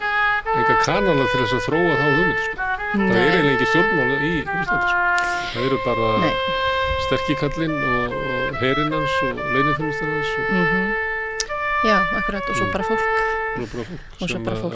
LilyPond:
\new Staff \with { instrumentName = "oboe" } { \time 4/4 \tempo 4 = 141 gis'4 a'4 b'2 | a'2 fis'8 gis'8 a'4~ | a'2~ a'8 g'8 f'4~ | f'4 c''2.~ |
c''2 d''4 c''4 | e''4 c''4 d''4 a'4~ | a'2. d''4~ | d''4 cis''4 a'2 | }